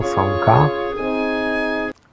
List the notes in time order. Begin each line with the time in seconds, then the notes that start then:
0.00 C#4 F4 G#4 C#5
0.96 C4 D#4 G#5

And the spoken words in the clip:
slnka,